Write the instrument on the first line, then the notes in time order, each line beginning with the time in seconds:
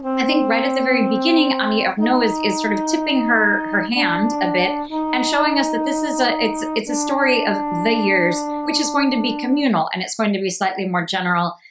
saxophone
0.00 C4
1.95 D#4
3.91 D4
4.87 D#4
6.83 D4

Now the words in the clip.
I think right at the very beginning, Annie Ernaux is, is sort of tipping her, her hand a bit and showing us that this is a it's it's a story of the years, which is going to be communal and it's going to be slightly more general